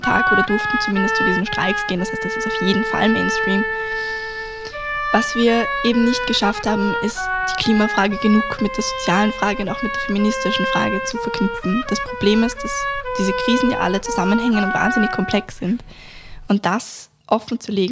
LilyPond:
\new Staff \with { instrumentName = "oboe" } { \time 4/4 \tempo 4 = 124 fis'4 gis'4 a'4 gis'4 | a'1~ | a'4.~ a'16 d''4. cis''8.~ | cis''16 b'4 ais'16 gis'16 ais'4 fis'4 gis'16~ |
gis'8. cis''4 c''2~ c''16 | cis''4 c''2 ais'4 | dis''8 cis''8 b'4 cis''4 b'4~ | b'4 ais'4 fis'2 | }